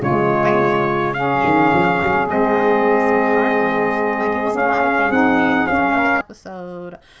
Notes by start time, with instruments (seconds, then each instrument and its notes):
0.00 tuba C#3, saxophone G#3 F4, trumpet C#5
1.13 saxophone C#4 G#4, trumpet F5
1.44 tuba D#3
1.73 tuba F3
2.02 tuba F#3
2.27 tuba G#3, saxophone C4, trumpet D#5
4.54 tuba C#4, saxophone C#4, trumpet F5
5.10 tuba C4, saxophone D#4, trumpet F#5
5.66 saxophone C#4, tuba C#4, trumpet F5
5.94 saxophone A#4